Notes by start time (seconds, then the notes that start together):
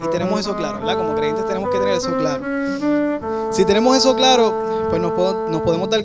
0.00 E3
0.19 F#3
0.43 G#3
0.80 A3
1.62 B3
2.01 C4
2.40 C#4
2.80 D4
3.20 A3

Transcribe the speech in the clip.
y tenemos eso claro, ¿verdad? Como creyentes tenemos que tener eso claro. Si tenemos eso claro, pues nos, podemos dar